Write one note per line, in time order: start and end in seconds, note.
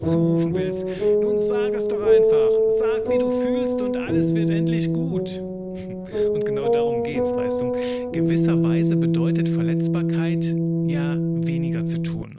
0.02 0.51 E3
0.51 0.99 F#3
0.99 2.01 G#3
2.03 3.05 A3
3.06 4.07 B3
4.08 5.10 E3
5.10 6.12 F#3
6.12 6.62 G#3
6.62 7.13 A#3
7.14 8.11 B3
8.11 12.18 E3